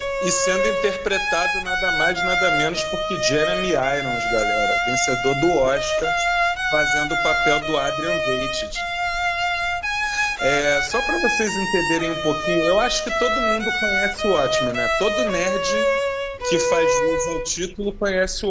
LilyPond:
\new Staff \with { instrumentName = "violin" } { \time 4/4 \tempo 4 = 110 cis''2 gis''4 fis''4 | f''4 dis''2 f''4~ | f''2~ f''8 dis''8 f''4 | fis''4 f''4 dis''2 |
f''2 gis''4 f''8 fis''8 | gis''4 ais''4 dis''2 | e''4 fis''4 dis''4 e''8 dis''8 | cis''2 b'2 | }